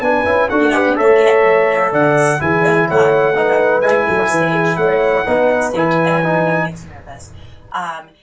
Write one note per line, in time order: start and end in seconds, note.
0.00 0.24 B3
0.00 0.25 D4
0.00 0.50 B4
0.00 0.49 G#5
0.25 0.49 C#4
0.25 0.48 E4
0.49 0.99 D4
0.49 0.73 F#4
0.49 0.74 A4
0.49 0.97 F#5
0.73 0.95 G4
0.73 0.97 B4
0.95 1.92 A3
0.95 2.38 A4
0.95 1.92 C#5
0.95 1.92 E5
1.92 2.39 D3
1.92 2.39 D5
1.92 2.41 F#5
2.39 2.88 E3
2.39 3.34 E4
2.39 2.88 G#4
2.39 2.88 G#5
2.88 3.83 A3
2.88 3.35 C#5
2.88 3.81 F#5
3.35 3.82 D#4
3.35 4.06 B4
3.81 4.07 G#3
3.81 5.25 E4
3.81 4.76 G#5
4.06 4.29 F#3
4.06 4.30 A4
4.29 4.76 E3
4.29 4.51 B4
4.51 4.75 G#4
4.76 5.24 A3
4.76 5.25 C#5
4.76 5.71 F#5
5.25 5.74 B3
5.25 5.73 D#4
5.25 6.68 B4
5.74 6.69 E3
5.74 6.23 E4
5.74 6.71 G#5
6.23 6.70 D#4